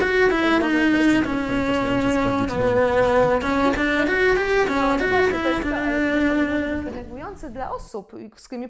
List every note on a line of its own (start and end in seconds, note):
0.00 0.30 F#4
0.30 0.61 E4
0.61 1.24 D#4
1.24 2.48 C#4
2.48 3.41 B3
3.41 3.72 C#4
3.76 4.07 D4
4.07 4.36 F#4
4.36 4.67 G4
4.67 4.99 C#4
4.99 5.30 F#4
5.30 5.62 E4
5.62 6.87 D4